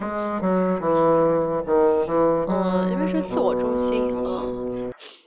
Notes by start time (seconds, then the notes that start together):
0.00 G#3
0.41 F#3
0.80 E3
1.66 D#3
2.06 E3
2.46 F#3
3.28 B2